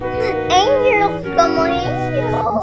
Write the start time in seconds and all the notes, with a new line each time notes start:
0.00 B3 D#4 F#4 B4
0.31 A#3
0.60 G#3 G#4
0.92 E3
1.22 F#3 C#4 F#4 A#4
1.82 B2 D#4 B4
2.13 G#4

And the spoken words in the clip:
Angel, como angel.